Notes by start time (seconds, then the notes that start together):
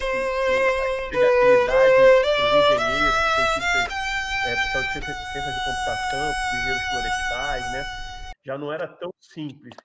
0.00 C5
1.13 B4
1.68 C5
2.23 D5
2.78 E5
3.60 F5
3.89 G5
5.02 F#5